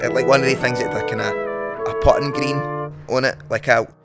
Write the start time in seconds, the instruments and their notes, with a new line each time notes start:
0.00 tuba E3, trombone B3, horn G#4, trumpet E5
0.56 tuba B3, trombone D4, horn B4, trumpet F#5
0.92 tuba A3
1.16 tuba G#3, trombone E4, trumpet E5
1.46 trumpet D5
1.75 tuba A3, horn A4, trumpet C#5
2.31 tuba D3, trombone F4, trumpet D5